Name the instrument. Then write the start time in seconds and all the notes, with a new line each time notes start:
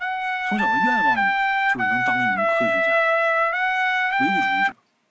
trumpet
0.00 F#5
0.58 A5
1.16 G5
1.78 F#5
2.37 E5
3.52 F#5
4.11 G5